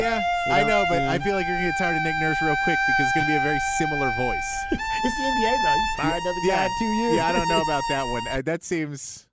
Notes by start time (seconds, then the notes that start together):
0.00 F5
1.18 G5
4.78 A5
5.96 A#5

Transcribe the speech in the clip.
yeah, You I know, but Mm. I feel like you're gonna get tired of Nick Nurse real quick because it's gonna be a very similar voice. it's the NBA though. You can fire another guy yeah, in two years. Yeah, I don't know about that one. Uh, that seems.